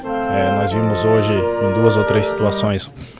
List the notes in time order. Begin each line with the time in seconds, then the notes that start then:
0.00 A3 C4 C5 F5
0.69 F3 F4 A4 D#5
1.34 A#3 A#4 D5
2.02 A3 G4
2.36 G3 D#5